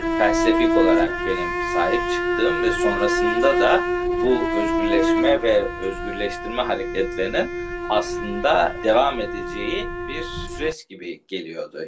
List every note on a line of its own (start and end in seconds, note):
0.00 1.06 E4
1.06 4.28 F4
4.29 5.35 E4
5.35 10.71 F4